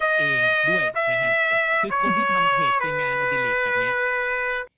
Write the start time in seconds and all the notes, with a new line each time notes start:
0.00 D#5
0.94 E5
1.89 C#5
2.80 B4